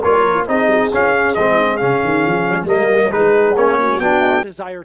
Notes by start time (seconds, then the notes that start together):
0.00 A#3 F4 A#4 C#5
0.47 C4 D#4 G#4 D#5
0.92 C#4 F5
1.34 G#3 C4 D#5
1.77 C#3 C#4 F5
2.03 D#3
2.25 F3
2.64 G3 A#3 A#4 D#5
3.11 G#3 D#4 G#4 B4
3.55 A#3 C#4 C#5
3.80 F#4
3.98 B3 D4 G5